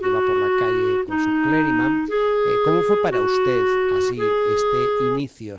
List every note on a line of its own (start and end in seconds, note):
0.00 1.03 F#4
1.07 2.08 D#4
2.08 3.09 G#4
3.09 4.13 F#4
4.16 5.20 G#4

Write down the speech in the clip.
que va por la calle con su clérima. Eh, ¿Cómo fue para usted así este inicio